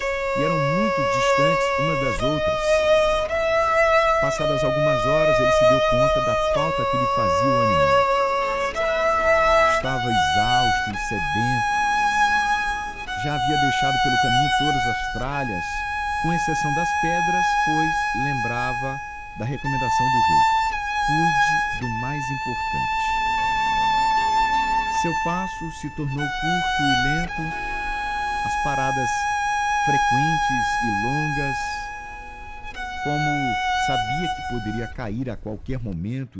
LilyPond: \new Staff \with { instrumentName = "violin" } { \time 4/4 \tempo 4 = 55 cis''2 dis''4 e''4 | dis''2 cis''2 | e''4 fis''4 gis''2 | fis''2 gis''2~ |
gis''2 a''4 gis''4 | a''1 | fis''4 gis''2.~ | gis''2 fis''2 | }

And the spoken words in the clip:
e eram muito distantes umas das outras. Passadas algumas horas, ele se deu conta da falta que lhe fazia o animal. Estava exausto e sedento. Já havia deixado pelo caminho todas as tralhas, com exceção das pedras, pois lembrava da recomendação do rei: cuide do mais importante. Seu passo se tornou curto e lento, as paradas frequentes e longas como sabia que poderia cair a qualquer momento